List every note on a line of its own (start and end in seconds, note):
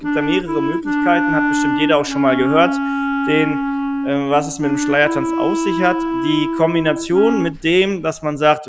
0.00 0.42 D4
0.44 0.81 E4
0.81 2.05 D4
2.05 4.55 C#4
4.57 4.99 D4
5.02 7.09 E4
7.09 7.51 C#4